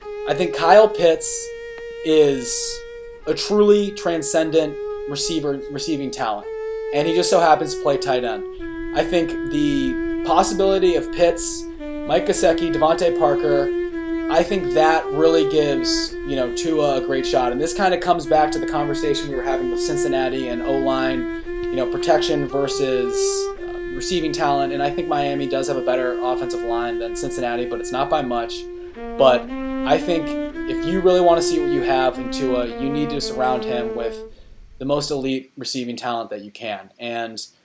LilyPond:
\new Staff \with { instrumentName = "viola" } { \time 4/4 \tempo 4 = 56 gis'4 ais'2 gis'4~ | gis'2 a'4 fis'4 | e'2. d'8 e'8 | f'4 e'8 f'8 g'8 e'8 f'4~ |
f'4 e'4 f'4 e'4 | f'4 g'4 f'2~ | f'2. ais8 c'8 | d'8 e'8 f'4 c'8 ais8 a4 | }